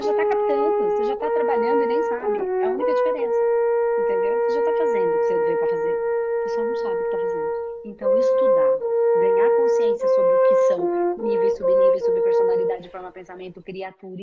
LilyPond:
\new Staff \with { instrumentName = "horn" } { \time 4/4 \tempo 4 = 150 gis'2. ais'4~ | ais'4. gis'8 fis'4 b'4 | ais'1~ | ais'1~ |
ais'1 | c''2 ais'2~ | ais'4 c''2 f'4 | ais'4 c''4 ais'2 | }